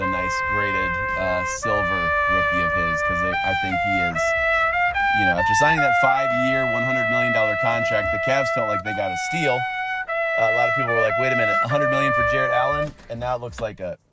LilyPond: \new Staff \with { instrumentName = "trumpet" } { \time 4/4 \tempo 4 = 149 c''1 | d''1~ | d''16 g''4 f''4 e''4. f''16~ | f''16 g''4 a''4 f''4 e''8.~ |
e''1~ | e''2 fis''2~ | fis''4 e''2 d''8 e''8~ | e''4 d''2. | }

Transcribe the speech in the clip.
a nice graded uh, silver rookie of his because I, I think he is. You know, after signing that five-year, one hundred million dollar contract, the Cavs felt like they got a steal. Uh, a lot of people were like, "Wait a minute, 100 million for Jarrett Allen," and now it looks like a,